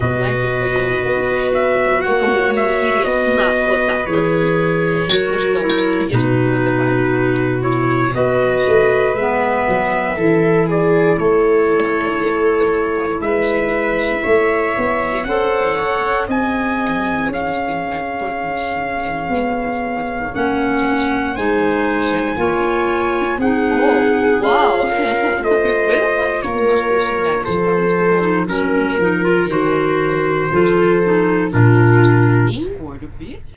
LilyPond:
<<
  \new Staff \with { instrumentName = "trumpet" } { \time 4/4 \tempo 4 = 59 dis''4. e''8 fis''8 e''8 dis''4 | cis''2 b'4. cis''8 | dis''4 e''4. d''8 cis''4~ | cis''4 e''2 fis''4 |
gis''4 f''2. | fis''4 gis''2 fis''4 | f''4 dis''4 cis''4 c''4 | ais'4 c''2 ais'4 | }
  \new Staff \with { instrumentName = "viola" } { \time 4/4 b'2 cis''4 b'4~ | b'4 ais'4 fis'2 | b'2 a'8 gis'8 a'4~ | a'4 b'4 cis''4 c''8 cis''8 |
dis''4 cis''2.~ | cis''4 c''4 cis''4 gis'4~ | gis'8 ais'8 c''4 ais'4 a'4 | ais'2 a'4 f'4 | }
  \new Staff \with { instrumentName = "clarinet" } { \time 4/4 fis'1 | gis'4 fis'8 e'8 dis'4. e'8 | fis'4 b4 e'2~ | e'2. a'4 |
gis'1 | cis'4 dis'4 f'4 dis'4 | f'2.~ f'8. dis'16 | cis'8 dis'16 f'16 fis'4 f'8 dis'8 d'4 | }
  \new Staff \with { instrumentName = "tuba" } { \time 4/4 b,4 b4 ais4 b4 | e4 fis4 b,2 | b8 a8 gis8 fis8 e4 a4~ | a4 gis4 a8 b8 cis'4 |
c'4 cis'2 b4 | ais4 gis4 ais4 c'4 | cis'4 a4 ais4 f4 | fis8 f8 dis4 f4 ais,4 | }
>>